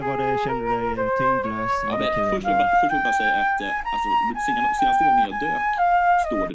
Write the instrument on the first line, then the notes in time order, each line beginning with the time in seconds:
flute
0.00 G#4
0.47 A#4
0.96 C5
1.43 C#5
1.91 D#5
2.43 F5
2.89 G5
3.58 G#5
3.84 A#5
4.34 G#5
4.78 G5
5.30 G#5
5.77 F5
6.24 D#5